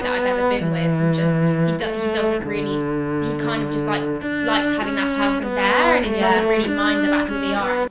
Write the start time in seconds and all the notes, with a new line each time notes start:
0.00 B3
0.60 E3
1.80 A3
2.43 D3
4.21 D4
4.83 C#4
5.42 B3
6.04 A3
6.67 D4
7.28 C#4
7.60 B3